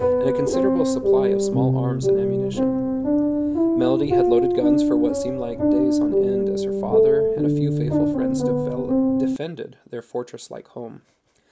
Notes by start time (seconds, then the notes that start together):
0.00 B3
0.52 C4
1.03 G3
1.53 C3
2.02 G3
2.56 C4
3.04 D4
3.55 E4
4.10 F4
4.60 D4
5.07 C#4
5.59 D4
6.10 G3
6.90 A3
7.36 D3
7.90 D4
8.14 C4
8.39 B3
8.88 C4